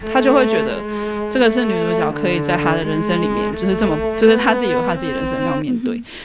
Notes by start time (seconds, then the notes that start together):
0.02 A3
0.70 G#3
1.43 A3
2.10 D3
2.83 G#3
3.53 A3
4.24 B3
4.94 C4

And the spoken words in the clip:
他就会觉得这个是女主角可以在她的人生里面，就是这么，就是她自己有她自己的人生要面对，